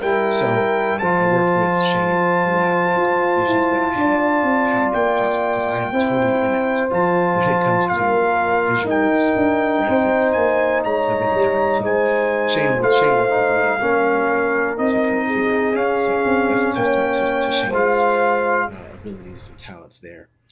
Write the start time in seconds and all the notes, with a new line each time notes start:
0.00 G3 E4 A#4 G5
0.98 F3 F4 C5 A5
2.96 F4
3.45 E4
3.95 D4 D5
4.42 C4
4.93 A#3 G5
5.91 C4 E4 C5
6.90 F3 F4 A5
7.88 A#3 A#4 F5
8.84 D#4 G5
9.35 D4
9.86 C4 C5
10.32 A#3 G#5
10.83 G#3 C#5 A#5
11.34 G3
11.81 G#3 C5 G#5
12.81 A3 F4 F5
13.29 D#4
13.80 A#3 C#4 A#4
14.77 C4 D#4 D#5
15.27 G#4
15.74 C#4 F5
16.25 C4
16.74 A#3 C#5 G5
17.68 G#3 F4 C5 F5